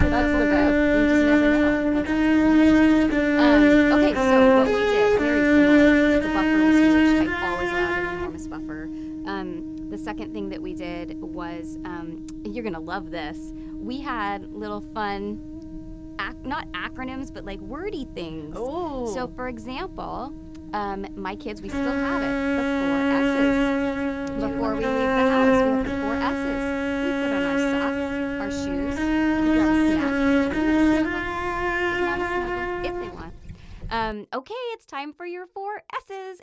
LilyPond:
\new Staff \with { instrumentName = "cello" } { \time 4/4 \tempo 4 = 58 d'2 dis'4 d'4 | c'8 gis'8 d'4 dis'4 f'4 | dis'1~ | dis'1~ |
dis'1~ | dis'4 cis'2. | c'4 cis'2. | dis'4 cis'8 dis'8 f'2 | }